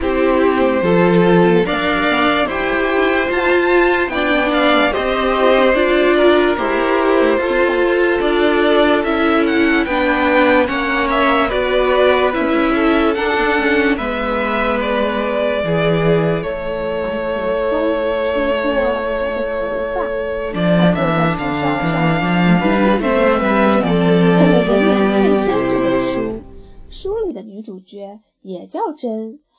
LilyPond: <<
  \new Staff \with { instrumentName = "violin" } { \time 4/4 \tempo 4 = 73 c''2 f''4 g''4 | a''4 g''8 f''8 dis''4 d''4 | c''2 d''4 e''8 fis''8 | g''4 fis''8 e''8 d''4 e''4 |
fis''4 e''4 d''2 | cis''1~ | cis''4 d''8 e''8 f''2 | e''4 d''2 c''4 | }
  \new Staff \with { instrumentName = "violin" } { \time 4/4 g'4 a'4 d''4 c''4~ | c''4 d''4 c''4. ais'8~ | ais'4 a'2. | b'4 cis''4 b'4. a'8~ |
a'4 b'2 gis'4 | a'1~ | a'2.~ a'8 b'8 | c''8 b'8 a'4 g'2 | }
  \new Staff \with { instrumentName = "viola" } { \time 4/4 e'4 f'4 ais'4 g'4 | f'4 d'4 g'4 f'4 | g'4 f'2 e'4 | d'4 cis'4 fis'4 e'4 |
d'8 cis'8 b2 e'4~ | e'1~ | e'4 d'2. | c'2 b4 e'4 | }
  \new Staff \with { instrumentName = "cello" } { \time 4/4 c'4 f4 d'4 e'4 | f'4 b4 c'4 d'4 | e'4 f'4 d'4 cis'4 | b4 ais4 b4 cis'4 |
d'4 gis2 e4 | a1~ | a4 f8 e8 d8 e8 f8 g8 | a8 g8 f4 g4 c4 | }
>>